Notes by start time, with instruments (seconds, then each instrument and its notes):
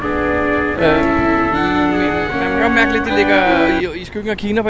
0.00 double bass B3, viola D4, trumpet G#4 D5
0.76 double bass C#4, viola E4, trumpet A4 E5
1.52 double bass D4, viola D4, trumpet F#5
1.92 trumpet G#4
2.29 double bass A#3, viola C#4, trumpet C#5
3.06 double bass B3, viola D4, trumpet B4 G5
3.44 double bass C#4, viola E4